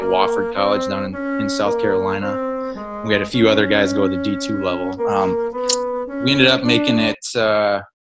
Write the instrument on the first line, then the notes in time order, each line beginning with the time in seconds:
bassoon
0.00 A#3
0.54 C4
1.12 C#4
1.64 A#3
2.20 C4
2.74 G#3
3.32 C#4
4.97 A#3
5.51 B3
6.07 C#4
6.62 D4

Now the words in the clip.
Wofford College down in, in South Carolina we had a few other guys go to the D2 level. Um, we ended up making it, uh,